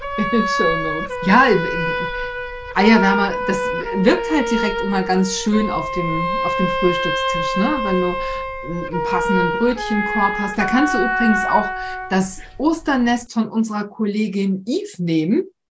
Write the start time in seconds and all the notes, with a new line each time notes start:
0.00 C#5
1.09 B4
2.76 A#4
3.29 B4
3.84 A#4
5.51 C5
8.91 A#4
9.76 G#4
10.58 F#4